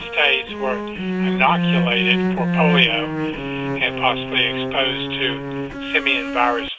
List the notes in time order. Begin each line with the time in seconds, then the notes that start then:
0.00 A#3
0.48 G#3
0.97 F#3
1.46 F3
1.89 F#3
2.38 F3
2.85 D#3
3.36 C#3
3.80 C3
4.75 C#3
5.72 C#4